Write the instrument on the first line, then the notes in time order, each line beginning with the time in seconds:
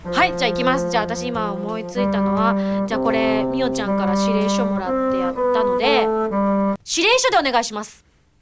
bassoon
0.04 F3
1.95 G3
2.89 C3
3.85 G3
4.85 C4
5.34 B3
5.81 A3
6.29 G3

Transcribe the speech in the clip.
はいじゃあいきます。じゃあ私今思いついたのはじゃあこれみおちゃんから指令書もらってやったので指令書でお願いします